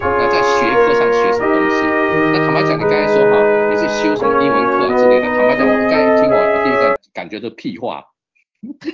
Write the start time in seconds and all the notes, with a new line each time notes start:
0.00 C#4 F4 G#4 C#5
0.68 A#3 A#4
1.39 D#4 G4 D#5
2.09 D#3
2.78 G#3 D#4 G#4 B4
4.20 A#3 C#4 C#5
4.54 F#4
4.87 B3 D#5
5.22 D#4 B4
5.57 C4 G#4 D#5
5.92 A4
6.26 C#4 G#4 E5
6.66 C#5